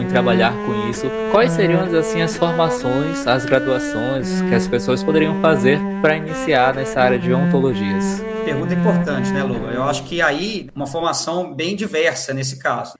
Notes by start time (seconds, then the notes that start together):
0.00 F#3
0.46 G#3
0.96 A3
1.41 E3
1.86 A3
2.37 B3
2.81 C#4
3.25 D4
4.21 F#3
4.66 G3
6.27 C4
6.50 B3
6.74 A3
6.99 G3
7.20 F3
7.71 G3
8.17 A3
8.63 F3
9.07 G3
9.58 C3